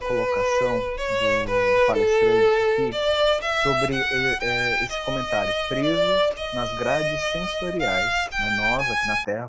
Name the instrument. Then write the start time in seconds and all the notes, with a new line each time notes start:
violin
0.00 B4
0.97 C#5
1.47 B4
1.93 A4
2.92 D5
3.41 E5
3.92 F#5
4.39 G5
4.89 D#5
5.82 D5
6.36 D#5
7.79 F5
8.31 G5
8.78 G#5